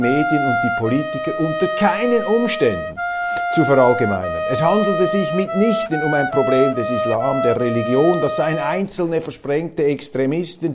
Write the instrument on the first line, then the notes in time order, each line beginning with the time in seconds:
clarinet
0.00 F5
0.82 D#5
2.96 F5
4.20 D#5
5.45 E5
5.90 F#5
6.31 E5
6.73 D#5
7.18 E5
7.57 D#5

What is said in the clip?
Medien und die Politiker unter keinen Umständen zu verallgemeinern. Es handelte sich mitnichten um ein Problem des Islam, der Religion, das seien einzelne versprengte Extremisten,